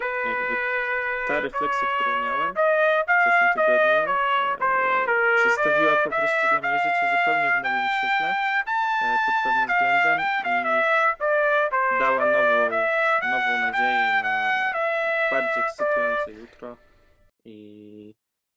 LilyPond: \new Staff \with { instrumentName = "trumpet" } { \time 4/4 \tempo 4 = 118 b'2. cis''4~ | cis''4 dis''4 f''4 dis''4 | cis''4 c''4 ais'4 d''4 | e''4 f''2 g''4~ |
g''4 a''2 f''4 | g''8 f''8 e''4 d''4 c''4 | d''4 e''4 fis''4 g''4 | fis''4 e''2 d''4 | }